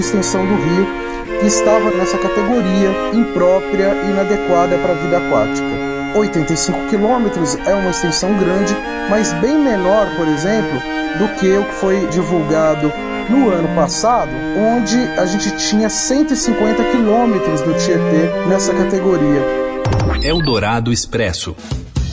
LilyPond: <<
  \new Staff \with { instrumentName = "violin" } { \time 4/4 \tempo 4 = 95 ais'2 c''4 cis''4 | dis''4 f''2.~ | f''1 | g''4 gis''2 g''4~ |
g''2. f''4~ | f''2 g''2~ | g''2 f''4 dis''4 | d''2 c''2 | }
  \new Staff \with { instrumentName = "violin" } { \time 4/4 f'2 c''4. ais'8 | gis'1~ | gis'1 | ais'4 gis'4 ais'2~ |
ais'2 c''2 | ais'1~ | ais'2 b'4 c''4~ | c''4 b'4 g'2 | }
  \new Staff \with { instrumentName = "viola" } { \time 4/4 cis'2 f'2 | dis'4 cis'2.~ | cis'1~ | cis'4 dis'4 ais4 dis'4~ |
dis'1 | d'8 c'8 d'4 dis'2~ | dis'2 f'4 g'4 | gis'4 g'8 f'8 dis'2 | }
  \new Staff \with { instrumentName = "cello" } { \time 4/4 ais,4 ais4 a4 ais4 | c'4 cis'2 cis4~ | cis2 cis'4 b4 | ais4 c'4 d'4 dis'4 |
dis4 dis'8 d'8 c'8 ais8 gis4 | ais8 gis8 g8 f8 dis2~ | dis4 dis'4 d'4 c'4 | f4 g4 c'2 | }
>>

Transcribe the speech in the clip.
extensão do rio que estava nessa categoria imprópria e inadequada para a vida aquática. 85 quilômetros é uma extensão grande, mas bem menor, por exemplo, do que o que foi divulgado no ano passado, onde a gente tinha 150 quilômetros do Tietê nessa categoria. Eldorado Expresso.